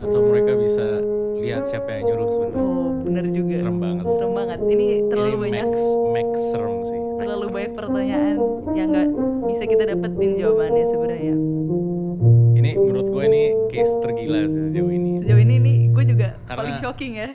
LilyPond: \new Staff \with { instrumentName = "tuba" } { \time 4/4 \tempo 4 = 118 gis2. cis'4 | ais4 c'4 f2 | ais4 gis2 ais4~ | ais2.~ ais8 c'8 |
d'8 ais8 dis'8 d'8 c'8 ais8 a8 f8 | g8 a8 ais4 dis4 f4 | ais,4 g4 a4 ais4 | dis4 f4 ais,2 | }